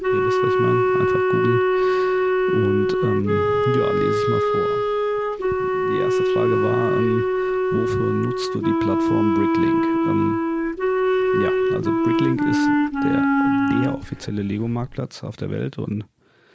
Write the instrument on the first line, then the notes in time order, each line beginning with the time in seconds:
clarinet
0.00 F#4
3.24 G#4
5.39 F#4
8.60 E4
10.77 F#4
11.81 E4
12.35 D4
12.91 C#4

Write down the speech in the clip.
Ihr wisst, was ich meine. Einfach googeln. Und ähm, ja, lese ich mal vor. Die erste Frage war, ähm, wofür nutzt du die Plattform Bricklink? Ähm, ja, also Bricklink ist der, der offizielle Lego-Marktplatz auf der Welt und